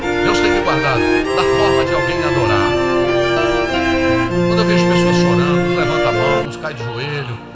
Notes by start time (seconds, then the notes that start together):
0.00 D4 F4 A#4 F5
0.64 D#4 G5
0.94 F4 G#5
1.24 E4 G4 C5 A#5
1.86 F4 A5
2.15 E4
2.46 D4 D5
2.74 C4
3.07 A#3 G5
3.68 C4 E4 C5
4.29 F3 F4 A5
5.53 F5
5.83 A#3 D5
6.13 A3 C5